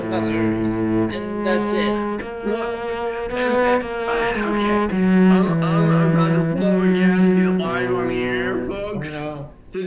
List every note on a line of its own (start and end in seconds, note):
0.00 1.09 A2
1.10 2.19 G#3
2.21 3.30 A#3
3.30 3.81 B3
3.81 4.34 A#3
4.34 4.89 G#3
4.91 5.46 F#3
5.47 6.56 E3
6.56 7.64 F#3
7.64 8.73 B2